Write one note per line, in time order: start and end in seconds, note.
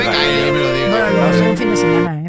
0.00 0.55 A3
0.00 1.04 F4
0.00 0.80 C5
0.00 0.52 F5
0.53 1.06 A#3
0.53 1.04 D5
0.82 1.30 A#4
1.04 1.57 F3
1.04 1.56 D#4
1.04 1.56 C5
1.30 1.55 A4
1.57 2.07 A#2
1.57 2.07 D4
1.57 2.07 F4
1.57 2.07 A#4